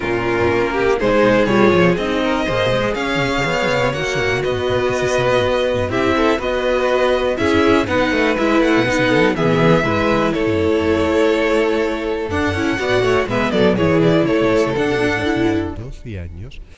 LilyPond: <<
  \new Staff \with { instrumentName = "violin" } { \time 4/4 \tempo 4 = 122 ais'2 c''4 cis''4 | dis''2 f''2 | fis''4 dis''2. | e''4 dis''2 e''4 |
fis''4 e''8 fis''4. e''4~ | e''4 cis''2.~ | cis''4 fis''2 e''8 d''8 | cis''8 d''8 cis''4 fis''2 | }
  \new Staff \with { instrumentName = "violin" } { \time 4/4 f'4. g'8 gis'2~ | gis'8 ais'8 c''4 cis''2~ | cis''4 b'2. | g'8 a'8 b'2 gis'4 |
b'2~ b'8 a'8 gis'4 | b'4 a'2.~ | a'2 d''8 cis''8 b'8 a'8 | gis'4 a'2. | }
  \new Staff \with { instrumentName = "viola" } { \time 4/4 cis'2 dis'4 f'4 | dis'4 gis'2. | fis'1 | e'4 fis'2 e'4 |
dis'4 e'4 dis'4 b4 | e'1~ | e'4 d'8 e'8 fis'4 b4 | e'2 d'4 e'4 | }
  \new Staff \with { instrumentName = "cello" } { \time 4/4 ais,4 ais4 gis4 g8 f8 | c'4 ais8 gis8 cis'4 b4 | ais4 b2. | c'4 b2 cis'4 |
b8 a8 gis8 a8 b4 e4 | gis4 a2.~ | a4 d'8 cis'8 b8 a8 gis8 fis8 | e4 a4 d'2 | }
>>